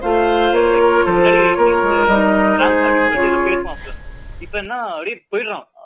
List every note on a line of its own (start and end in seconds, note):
0.00 0.52 A3
0.00 2.09 F4
0.00 0.78 C5
0.00 0.54 F5
0.52 1.03 A#3
0.52 1.05 C#5
0.79 1.05 A#4
1.05 1.57 F3
1.05 1.56 A4
1.05 1.53 C5
1.53 1.82 A#3
1.53 2.60 A#4
1.53 2.05 C#5
1.82 2.07 G#3
2.07 2.58 G3
2.07 3.14 D#4
2.07 2.58 D#5
2.58 3.09 G#3
2.58 3.63 G#4
2.58 3.10 C5
3.12 3.64 C#3
3.12 3.65 F4
3.12 3.65 C#5